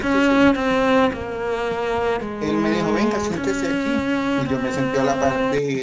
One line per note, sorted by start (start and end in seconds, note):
0.02 0.55 C#4
0.55 1.11 C4
1.12 2.20 A#3
2.20 3.31 G#3
3.36 4.45 C#4
4.45 5.57 C4